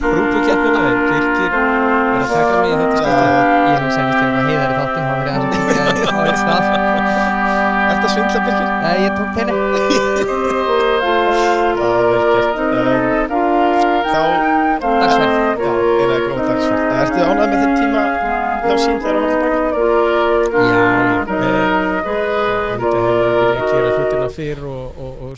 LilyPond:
<<
  \new Staff \with { instrumentName = "flute" } { \time 4/4 \tempo 4 = 79 ais'2 c''4 d''8 dis''8 | f''4 e''2 d''4~ | d''1~ | d''4. dis''4 f''4 d''8~ |
d''8 dis''4 f''4 g''4 f''8 | dis''8 cis''4 dis''4 f''4.~ | f''4 dis''4 d''4 ais'4 | dis''2 d''4 dis''4 | }
  \new Staff \with { instrumentName = "oboe" } { \time 4/4 f'1 | g'2. a'4 | g'1~ | g'8 b'4 c''2 ais'8~ |
ais'4 a'8 ais'2 c''8~ | c''8 ais'4. gis'2~ | gis'2 ais'4 f'4 | ais'4 b'4 ais'2 | }
  \new Staff \with { instrumentName = "clarinet" } { \time 4/4 d'2 c'4 ais8 c'8 | d'4 c'2. | b1~ | b8 g'2 f'4.~ |
f'8 dis'4 f'4 dis'4 c'8~ | c'8 f'4 dis'4. cis'4 | b8 cis'8 dis'4 f'4 d'4 | dis'4 gis'4 f'4 fis'4 | }
  \new Staff \with { instrumentName = "bassoon" } { \time 4/4 ais2 a4 ais4 | b4 c'2 fis4 | g1~ | g4. c'8 ais8 a4 ais8~ |
ais8 c'4 d'4 dis'4 a8~ | a8 ais4 c'4 cis'4. | gis8 ais8 b4 ais4. gis8 | fis4 gis4 ais4 dis4 | }
>>